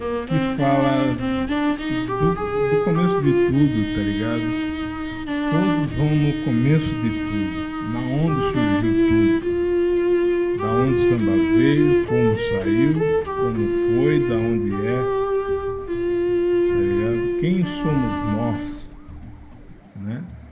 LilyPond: \new Staff \with { instrumentName = "viola" } { \time 4/4 \tempo 4 = 102 ais8 c'8 d'4 c'8 d'8 dis'8 g'8 | gis'4 g'8 f'8 dis'2~ | dis'4 d'4 dis'2~ | dis'2 g'8 d'8 e'4 |
f'2 g'8 f'8 e'4 | f'8 a'8 ais'8 e'8 a'8 g'8 f'4~ | f'4 g'2 f'4~ | f'2 d'2 | }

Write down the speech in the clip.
que fala do, do começo de tudo, tá ligado? Todos vão no começo de tudo, na onde surgiu tudo. Da onde o samba veio, como saiu, como foi, da onde é, tá ligado? Quem somos nós, né?